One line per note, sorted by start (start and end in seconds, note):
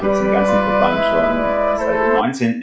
0.00 0.90 G3
0.00 0.44 G4
0.00 1.77 B4
0.00 0.89 D5
0.47 0.90 F4
0.89 1.78 G#3
0.89 2.21 E4
0.89 1.33 E5
1.35 1.79 D5
1.77 2.21 A3
1.77 2.21 A4
1.77 2.21 C5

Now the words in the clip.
gibt es den ganzen Verband schon äh, seit dem 19.